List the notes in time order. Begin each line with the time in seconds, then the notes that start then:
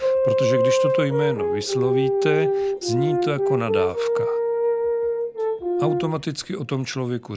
0.00 C5
1.10 A#4
1.36 G#4
1.67 G4
2.81 F4
3.35 G4
3.66 A4
3.93 A#4
5.35 A4
5.60 F4